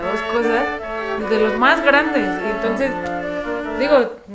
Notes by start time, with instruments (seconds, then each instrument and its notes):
0.00 bassoon A3, cello A4, oboe C#5, flute E5
0.39 bassoon D4, oboe D5, flute F#5
0.78 bassoon A3, oboe C#5, flute E5
0.98 cello G4
1.19 bassoon B3, cello F#4, oboe B4, flute D5
1.60 bassoon C#4, cello E4, oboe A4, flute E5
2.02 cello D4, bassoon D4, flute F#5
2.39 bassoon A3, cello C#4, flute E5
2.61 bassoon G3
2.82 bassoon F3, cello D4, flute A5
3.02 flute F5
3.22 flute D5
3.41 bassoon A#3, oboe F4
3.63 bassoon A3, oboe A#4, flute E5
3.82 bassoon E3, flute G5